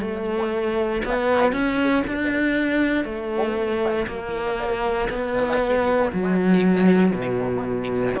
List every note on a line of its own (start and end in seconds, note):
0.00 1.02 A3
1.04 1.52 B3
1.52 2.02 C#4
2.07 3.04 D4
3.04 4.06 A3
4.07 5.08 A#3
5.09 6.11 B3
6.13 7.11 F#3
7.11 8.13 B2